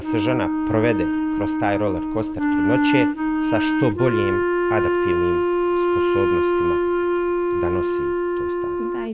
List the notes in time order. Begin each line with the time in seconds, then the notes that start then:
0.00 D#4
2.36 D4
3.14 D#4
3.95 F4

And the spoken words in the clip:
se žena provede kroz taj roller coaster trudnoće sa što boljim adaptivnim sposobnostima da nosi to stanje. Da, i